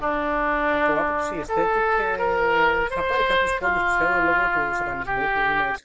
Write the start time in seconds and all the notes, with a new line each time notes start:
0.00 D4
1.48 A4
2.18 A#4
2.90 C5
3.61 F4
5.05 G4